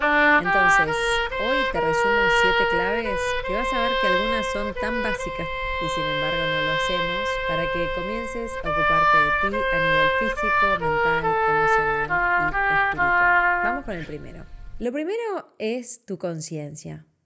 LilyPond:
\new Staff \with { instrumentName = "oboe" } { \time 4/4 \tempo 4 = 139 d'4 g'4 ais'4 c''4 | ais'2. b'4 | c''2. b'4 | c''1~ |
c''1 | d''2 c''2 | d''4 ais'4 a'2 | f'4 g'4 f'2 | }